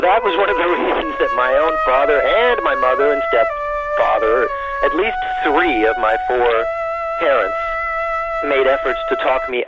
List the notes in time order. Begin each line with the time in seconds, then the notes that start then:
0.01 B4
1.01 C#5
1.51 D#5
1.99 E5
2.49 C#5
2.99 E5
3.49 D5
4.47 C#5
5.02 F#5
6.52 E5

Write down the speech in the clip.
that was one of the reasons that my own father and my mother and stepfather, at least three of my four parents, made efforts to talk me